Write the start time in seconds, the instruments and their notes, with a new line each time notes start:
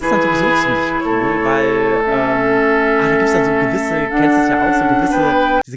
0.00 bassoon E3, clarinet E4, oboe G#4, flute B4
0.99 bassoon A3, oboe A4, flute C#5
2.05 clarinet C#4, flute E5
4.09 clarinet D4, bassoon D4, flute F#5
4.61 bassoon C#4
5.10 bassoon B3, oboe B4, flute G5